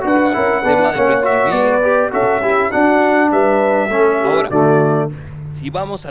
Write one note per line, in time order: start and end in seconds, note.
0.00 0.34 D4
0.00 0.30 F#4
0.00 0.34 B4
0.00 1.25 F#5
0.33 0.63 C#4
0.33 0.62 E4
0.33 0.62 A#4
0.62 0.93 B3
0.62 0.94 D4
0.62 0.92 B4
0.94 1.51 A#3
0.94 1.22 C#4
0.94 1.52 C#5
1.22 1.81 F#4
1.22 1.50 E5
1.50 2.11 B3
1.50 2.11 B4
1.50 2.10 D5
1.82 2.11 G4
2.11 2.71 C#4
2.11 2.41 F#4
2.11 2.41 A4
2.11 2.71 E5
2.41 2.71 E4
2.41 2.70 G4
2.70 3.89 D4
2.70 3.31 D4
2.70 3.30 F#4
2.70 3.30 F#5
3.31 3.88 G3
3.31 3.88 B4
3.31 4.50 E5
3.88 4.48 A3
3.88 4.50 C#4
3.88 4.18 A4
4.20 4.49 G4
4.49 5.09 D3
4.49 5.10 A3
4.49 5.09 F#4
4.49 5.09 D5